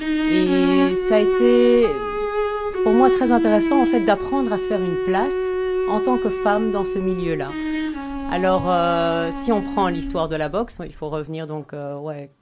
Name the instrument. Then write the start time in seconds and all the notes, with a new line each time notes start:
viola
0.00 D#4
0.46 C#4
0.89 F#4
1.81 G#4
2.74 F#4
3.22 E4
4.15 F#4
7.49 D#4
7.93 C#4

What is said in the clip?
Et ça a été, pour moi, très intéressant, en fait, d'apprendre à se faire une place en tant que femme dans ce milieu-là. Alors, euh, si on prend l'histoire de la boxe, il faut revenir donc euh, ouais,